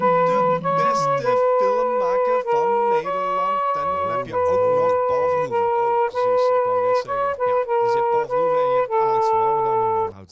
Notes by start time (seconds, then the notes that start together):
0.00 B4
0.61 C#5
1.22 B4
2.44 A#4
3.03 C#5
4.31 B4
5.49 A#4
6.12 B4
7.05 C#5
7.37 B4
7.65 A#4
8.27 B4
8.87 A4